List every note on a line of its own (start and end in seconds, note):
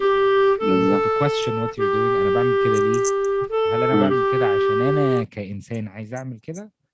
0.00 0.57 G4
0.57 1.74 A4
1.77 3.50 G4
3.50 4.08 A4
4.08 5.24 G4